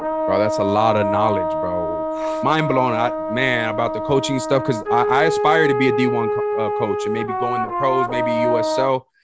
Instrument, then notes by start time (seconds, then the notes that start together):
trombone
0.00 D#4
4.85 G#4
7.27 F#4
7.68 F4
8.10 D#4